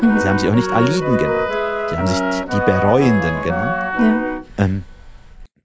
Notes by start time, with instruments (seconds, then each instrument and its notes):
0.00 bassoon B2, clarinet D#4, oboe F#4, flute B4
0.50 bassoon F#3, clarinet F#4, oboe A#4, flute C#5
1.00 bassoon B3, oboe B4, flute D#5
1.24 bassoon A#3
1.47 bassoon G#3, clarinet G#4, flute E5
1.97 bassoon F#3, clarinet C#4, oboe A#4
2.46 clarinet B3, bassoon B3, oboe F#4, flute D#5
2.96 bassoon E3, oboe G#4, flute C#5
3.17 clarinet A#3
3.31 clarinet G#3
3.46 bassoon F#3, clarinet A#3, oboe F#4
3.93 bassoon B2, clarinet D#4, flute B4